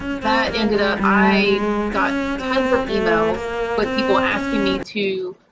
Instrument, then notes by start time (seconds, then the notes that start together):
cello
0.00 C#4
0.22 C4
0.49 A#3
0.73 G#3
0.99 G3
1.44 G#3
1.93 C#4
2.39 C4
2.87 A3
3.34 A#3
3.83 C4
4.32 C#4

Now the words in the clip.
that ended up I got tons of emails with people asking me to